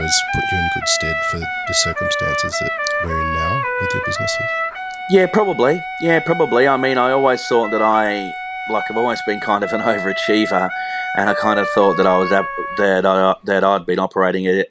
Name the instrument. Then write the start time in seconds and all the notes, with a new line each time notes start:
trumpet
0.00 F#5
0.28 G5
0.81 E5
1.41 F#5
1.66 E5
1.95 D5
2.52 E5
2.78 D5
3.08 C#5
3.63 B4
4.03 D5
4.15 E5
4.74 F#5
7.62 E5
7.93 F#5
9.60 E5
10.69 F#5
11.25 D5
11.80 C#5